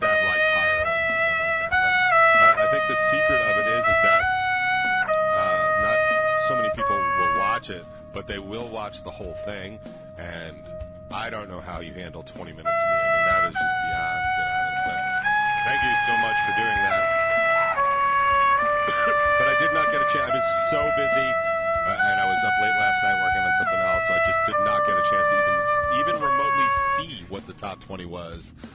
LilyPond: \new Staff \with { instrumentName = "trumpet" } { \time 4/4 \tempo 4 = 71 dis''4 e''4 fis''8 e''8 dis''4~ | dis''8 e''8 fis''4 dis''2 | cis''4 dis''2.~ | dis''2. e''4 |
fis''2 gis''2 | e''4 cis''4 d''2 | e''2 fis''2 | e''4 d''2 cis''4 | }